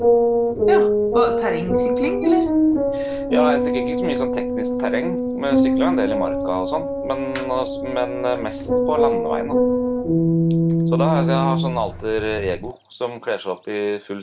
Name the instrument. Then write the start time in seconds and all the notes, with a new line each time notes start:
tuba
0.00 A#3
0.58 G#3
1.12 A#3
1.68 B3
2.22 E4
2.45 D#4
2.75 C#4
3.30 B3
5.50 C4
6.04 C#4
8.68 B3
8.94 A#3
9.51 B3
10.04 E3